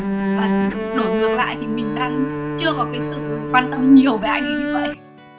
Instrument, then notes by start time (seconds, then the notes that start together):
cello
0.00 G3
0.73 A3
1.40 D3
4.23 D4